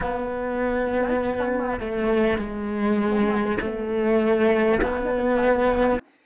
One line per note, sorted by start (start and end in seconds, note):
0.01 1.79 B3
1.79 2.38 A3
2.38 3.58 G#3
3.60 4.80 A3
4.82 5.99 B3